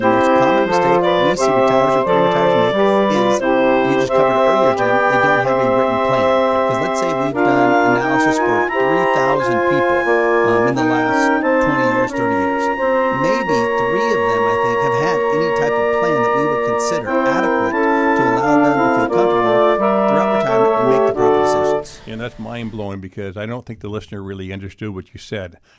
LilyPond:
<<
  \new Staff \with { instrumentName = "clarinet" } { \time 4/4 \tempo 4 = 88 c''4. d''8 e''4 d''4~ | d''4 c''4 e''4 g''4 | e''2~ e''8. f''4 g''16~ | g''16 gis''8 ais''4 gis''2 g''16~ |
g''8. a''4 ais''2~ ais''16~ | ais''1~ | ais''4 g''4 a''4 f''4 | d''4 e''2 d''4 | }
  \new Staff \with { instrumentName = "saxophone" } { \time 4/4 g'4 a'8 b'8 c''2 | b'4 g'4 c''4 d''4 | c''2~ c''8. ais'4~ ais'16~ | ais'8. c''2 d''4 ais'16~ |
ais'8. c''4 ais'4 c''4 cis''16~ | cis''2. d''4~ | d''4 c''8 ais'8 a'2 | d''2 cis''4 a'4 | }
  \new Staff \with { instrumentName = "saxophone" } { \time 4/4 e'4 f'4 g'4 a'4 | g'8 f'8 e'4 g'2~ | g'2~ g'8. f'4 dis'16~ | dis'16 f'8 g'4 f'2 dis'16~ |
dis'4.~ dis'16 f'2~ f'16~ | f'1~ | f'4 e'2 d'8 e'8 | f'4 ais'4 a'8 g'8 fis'4 | }
  \new Staff \with { instrumentName = "bassoon" } { \time 4/4 c'4 f4 c4 f4 | g4 c4 c'4 b4 | c'2~ c'8. d'4 dis'16~ | dis'8. e'4 f'4 ais4 dis'16~ |
dis'16 cis'8 c'4 cis'4 c'4 ais16~ | ais1~ | ais4 c'4 cis'4 d'8 c'8 | ais8 a8 g4 a4 d4 | }
>>